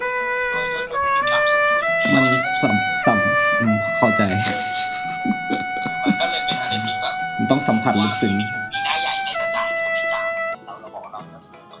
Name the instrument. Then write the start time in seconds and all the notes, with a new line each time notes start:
trumpet
0.00 B4
0.92 C#5
1.21 D5
1.82 E5
2.43 F#5
3.03 D5
3.65 E5
4.29 F#5
8.72 G5
9.34 E5